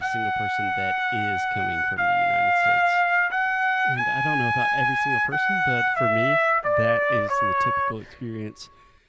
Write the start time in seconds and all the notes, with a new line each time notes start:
0.00 F#5
1.97 F5
3.30 F#5
3.97 G#5
5.31 F#5
5.95 E5
6.63 D5
7.29 C#5